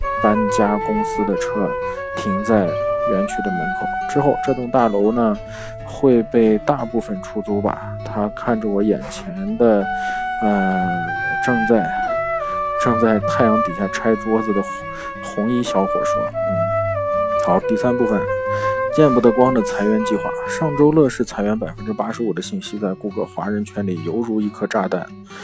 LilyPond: \new Staff \with { instrumentName = "flute" } { \time 4/4 \tempo 4 = 92 cis''8 b'8 a'4 b'4 cis''4 | d''4 fis''2 e''4~ | e''1~ | e''2. fis''4~ |
fis''4 g''4 fis''8 e''8 d''4 | e''16 d''8. cis''2. | d''4 e''4 d''4 b'4 | c''4 d''8 c''8 b'2 | }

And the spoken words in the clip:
搬家公司的车停在园区的门口。之后，这栋大楼呢会被大部分出租吧？他看着我眼前的，呃，正在正在太阳底下拆桌子的红衣小伙说：“嗯。”好，第三部分，见不得光的裁员计划。上周乐视裁员百分之八十五的信息在谷歌华人圈里犹如一颗炸弹